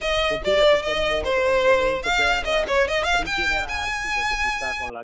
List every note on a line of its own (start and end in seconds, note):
0.01 0.42 D#5
0.44 0.82 D5
0.82 1.23 D#5
1.24 2.03 C5
2.03 2.43 F5
2.44 2.65 D#5
2.67 2.87 C#5
2.87 3.04 D#5
3.04 3.24 F5
3.26 3.66 G5
3.68 4.90 G#5